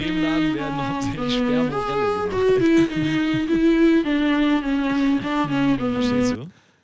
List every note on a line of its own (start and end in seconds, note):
0.00 0.57 D#4
0.57 1.14 C#4
1.17 1.71 B3
1.71 2.28 G#4
2.31 2.60 F#4
2.60 2.88 E4
2.89 3.47 D#4
3.47 4.04 E4
4.04 4.62 D4
4.62 5.19 C#4
5.23 5.48 D4
5.48 5.77 C#4
5.78 6.35 B3